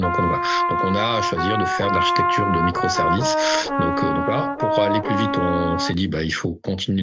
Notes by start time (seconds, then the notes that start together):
0.02 F4
1.35 F#4
1.82 F4
2.74 F#4
2.95 F4
3.19 D#4
3.68 C#4
4.58 D#4
5.05 C#4